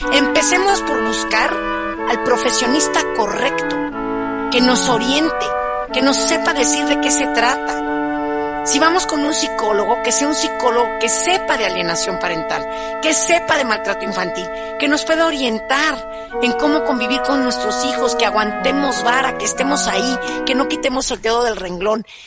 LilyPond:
<<
  \new Staff \with { instrumentName = "flute" } { \time 4/4 \tempo 4 = 92 b'4 cis''4 d''4 cis''4 | b'2 a'2 | d''4 e''4 fis''2~ | fis''2 e''2~ |
e''1~ | e''1~ | e''4 fis''8 e''8 dis''2~ | dis''4 cis''4. b'4. | }
  \new Staff \with { instrumentName = "oboe" } { \time 4/4 fis'8 gis'8 a'4 b'4 a'4~ | a'4 gis'4 e'4 fis'4~ | fis'4 a'2.~ | a'1~ |
a'1~ | a'1~ | a'4 fis'2. | gis'2 fis'2 | }
  \new Staff \with { instrumentName = "clarinet" } { \time 4/4 d'4 e'2. | fis'4 e'8 d'8 cis'2 | b4 cis'4 d'2~ | d'2 cis'2~ |
cis'1~ | cis'1~ | cis'2 b2~ | b2 ais4 dis'4 | }
  \new Staff \with { instrumentName = "bassoon" } { \time 4/4 b4 a4 gis4 a4 | d4 e4 a,4 fis4 | b4 a4 d'2 | d2 a2~ |
a1~ | a1~ | a4 ais4 b4. ais8 | gis8 fis8 e4 fis4 b,4 | }
>>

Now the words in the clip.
Empecemos por buscar al profesionista correcto. que nos oriente, que nos sepa decir de qué se trata. Si vamos con un psicólogo, que sea un psicólogo que sepa de alienación parental, que sepa de maltrato infantil, que nos pueda orientar en cómo convivir con nuestros hijos, que aguantemos vara, que estemos ahí, que no quitemos el dedo del renglón.